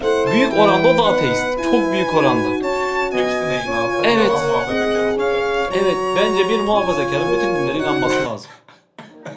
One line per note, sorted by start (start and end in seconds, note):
0.00 0.50 A3
0.00 1.00 E4
0.00 0.52 C5
0.00 0.26 F#5
0.26 0.50 A5
0.50 1.02 E3
0.50 2.59 B4
0.50 1.02 G5
1.00 1.52 D#4
1.00 1.55 F#5
1.08 1.57 B3
1.56 2.08 E4
1.56 2.09 E4
1.56 2.61 G#5
2.08 2.60 D#4
2.08 3.63 F#4
2.59 3.12 C#4
2.59 3.11 C#5
2.59 3.11 A5
3.11 3.64 B3
3.11 3.63 D#5
3.11 4.14 G#5
3.63 4.14 C#4
3.63 4.15 F4
3.63 4.67 C#5
4.14 4.66 A#3
4.14 4.67 A#4
4.14 5.17 F#5
4.67 5.16 C4
4.67 5.67 G#4
4.67 5.15 D#5
5.15 5.68 C#4
5.15 8.00 C#5
5.15 5.70 F5
5.67 6.72 F#3
5.67 6.71 F#4
5.67 6.73 A#5
6.72 7.24 C#4
6.72 7.74 F4
6.72 7.78 G#5
7.25 7.77 A#3
7.74 8.01 D#4
7.74 8.26 F#4
7.74 8.26 F#5
8.01 8.26 D#3
8.01 8.26 C5